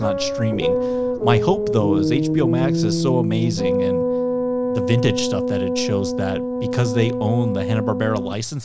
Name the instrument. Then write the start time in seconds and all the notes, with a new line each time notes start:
tuba
0.00 C#4
0.60 B3
1.19 G#3
1.79 D#3
2.38 E3
3.57 B3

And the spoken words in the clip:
not streaming. My hope though is HBO Max is so amazing and the vintage stuff that it shows that because they own the Hanna Barbera license,